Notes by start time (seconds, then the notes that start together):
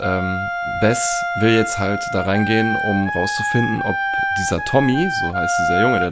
0.00 F5
2.30 G5
3.04 G#5
3.77 G5
4.56 G#5
4.93 G5
5.32 F5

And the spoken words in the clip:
ähm, Bess will jetzt halt da reingehen, um rauszufinden, ob dieser Tommy, so heißt dieser Junge, der